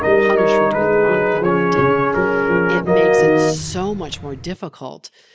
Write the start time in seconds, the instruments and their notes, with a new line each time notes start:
0.00 tuba G3, trombone D#4, horn A#4, trumpet D#5
0.36 trumpet C#5
0.73 tuba G#3, horn G#4, trumpet B4
1.07 tuba F#3
1.40 tuba F3, trombone C#4, trumpet C#5
1.77 tuba C#3
2.14 tuba F#3, trumpet A#4
2.48 tuba F3
2.84 tuba F#3, trombone A#3, horn F#4, trumpet D#5
3.18 tuba D#3